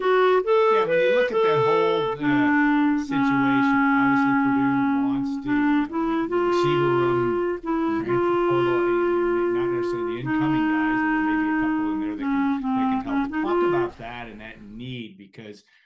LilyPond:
\new Staff \with { instrumentName = "clarinet" } { \time 4/4 \tempo 4 = 138 fis'4 a'4 b'4 a'4~ | a'4 d'2 cis'4~ | cis'1~ | cis'8 d'4 e'4 f'4.~ |
f'4. e'4 f'4.~ | f'2.~ f'8 dis'8~ | dis'1 | cis'4 c'4 cis'8 dis'8 f'4 | }